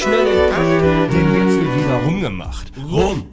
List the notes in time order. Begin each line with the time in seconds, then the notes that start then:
0.00 B3 F#4 B4 E5
0.25 A4 D5
0.54 E3 E4 G4 C#5
0.81 D4 B4
1.07 F#3 C#4 F#4 A#4
1.64 B2 D4 B4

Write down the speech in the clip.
schnell in Acht, denn jetzt wird wieder rumgemacht. Rum,